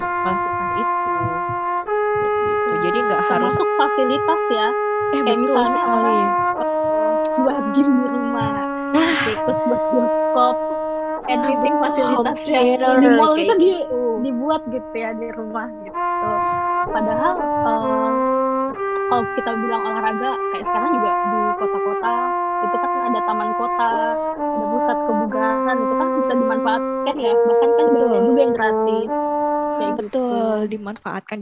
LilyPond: \new Staff \with { instrumentName = "trombone" } { \time 4/4 \tempo 4 = 64 f'2 gis'2~ | gis'2 f'4 dis'4 | cis'2 dis'2 | d'4 dis'2.~ |
dis'4 f'4 dis'8 d'8 c'4 | g'2 f'4 g'8 f'8~ | f'4. dis'8 d'4 c'4~ | c'4 ais4. a8 d'4 | }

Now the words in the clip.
melakukan itu. Ya gitu. Oke. jadi nggak harus masuk fasilitas ya. Eh kayak betul misalnya sekali. orang, uh, buat gym di rumah. Nah. terus buat bioskop editing nah, fasilitasnya di mall itu di, gitu. dibuat gitu ya di rumah gitu. Padahal uh, kalau kita bilang olahraga kayak sekarang juga di kota-kota itu kan ada taman kota, ada pusat kebugaran itu kan bisa dimanfaatkan ya. Bahkan kan Betul. banyak juga yang gratis. Kayak gitu. Betul, gitu. dimanfaatkan.